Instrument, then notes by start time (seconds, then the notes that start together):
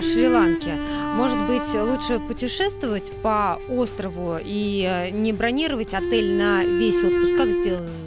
viola
0.00 E4
0.60 D4
2.38 G4
5.98 F4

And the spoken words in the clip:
Шри-Ланке? Может быть, лучше путешествовать по острову и э, не бронировать отель на весь отпуск? Как сделал